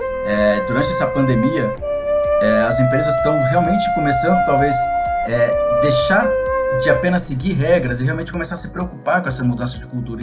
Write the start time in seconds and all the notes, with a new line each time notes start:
0.00 C5
1.80 D5
2.66 E5
3.53 F5
5.31 D5
6.20 C5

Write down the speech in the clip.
É, durante essa pandemia, é, as empresas estão realmente começando, talvez, é, deixar de apenas seguir regras e realmente começar a se preocupar com essa mudança de cultura.